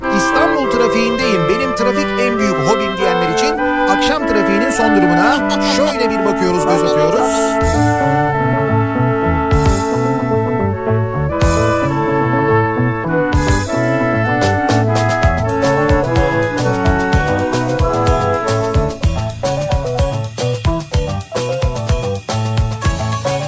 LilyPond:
<<
  \new Staff \with { instrumentName = "flute" } { \time 4/4 \tempo 4 = 101 c''2 d''2 | e''4 fis''4 g''4 e''4 | fis''4 e''2 d''4 | e''4 fis''4 e''2~ |
e''2 cis''4 d''4 | cis''2 b'4 e''4 | fis''4 e''4 cis''4 b'4 | a'4 b'4 gis'4 a'4 | }
  \new Staff \with { instrumentName = "oboe" } { \time 4/4 g'4 c''2 b'4 | c''2 b'4 a'4~ | a'4 b'4 a'2~ | a'1~ |
a'2. b'4 | a'2 fis'8 gis'8 a'4~ | a'4 gis'4 a'4 gis'4 | fis'2 e'2 | }
  \new Staff \with { instrumentName = "clarinet" } { \time 4/4 e'4 g'4 a'4 g'4~ | g'4 a'4 d'4 e'4 | d'2 cis'4 fis'4 | cis'4 d'4 cis'2~ |
cis'2 fis'4 e'4~ | e'2 d'4 e'4 | d'8 cis'8 b4 cis'8 d'8 e'8. d'16 | cis'4 dis'4 b4 a4 | }
  \new Staff \with { instrumentName = "bassoon" } { \time 4/4 c8 d8 e4 f4 g4 | c'4 b8 a8 b4 cis'4 | d'4 g4 a4 d4 | a4 d'4 a2~ |
a2. gis4 | a2 b4 cis'4 | d'4 e'4 a4 e4 | fis4 b,4 e4 cis4 | }
>>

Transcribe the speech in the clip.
İstanbul trafiğindeyim. Benim trafik en büyük hobim diyenler için akşam trafiğinin son durumuna şöyle bir bakıyoruz, göz Hobimiz, atıyoruz. Hobimiz. Kafa